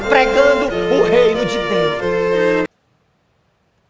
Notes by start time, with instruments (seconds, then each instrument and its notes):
0.00 tuba A3, cello C4, viola C5, violin F5
0.70 tuba F3, cello F4, viola A4, violin D#5
1.32 tuba A#3, viola A#4, violin D5
1.99 tuba F3, viola A4, violin C5
2.32 cello D#4